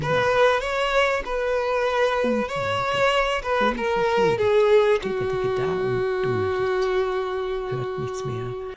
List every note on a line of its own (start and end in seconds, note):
0.01 0.60 B4
0.60 1.22 C#5
1.25 2.48 B4
2.48 3.42 C#5
3.43 3.74 B4
3.77 4.38 A#4
4.38 5.00 G#4
5.02 8.74 F#4